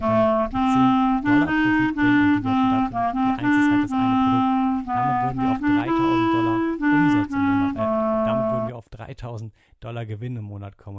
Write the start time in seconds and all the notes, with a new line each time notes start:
0.00 A3
0.51 C4
1.23 D4
1.45 D#4
1.94 D4
2.41 C4
2.91 A#3
3.12 C4
3.40 D4
3.87 C4
4.84 B3
5.34 C4
5.59 D4
5.84 E4
6.78 D4
7.27 C#4
7.74 A3